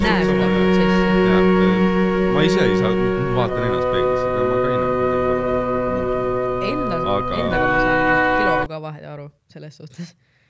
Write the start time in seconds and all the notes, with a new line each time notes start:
0.00 F#3 F#4 A#4 C#5
3.47 B2 B4 D#5
7.50 D#4 F#4 B4